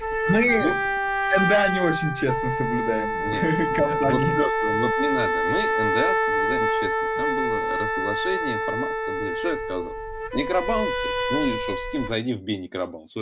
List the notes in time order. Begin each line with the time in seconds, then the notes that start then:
0.00 A4
0.47 G4
2.26 A4
10.30 B4